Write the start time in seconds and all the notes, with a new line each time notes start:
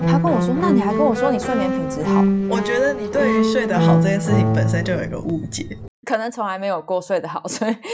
0.00 E3
0.30 F3
0.60 G3
0.88 A3
1.14 B3
1.44 C4
2.02 G3
2.56 G#3
3.19 A3
3.74 E3
4.28 A2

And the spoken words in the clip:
他跟我说，那你还跟我说你睡眠品质好？我觉得你对于睡得好这件事情本身就有一个误解，可能从来没有过睡得好， 所以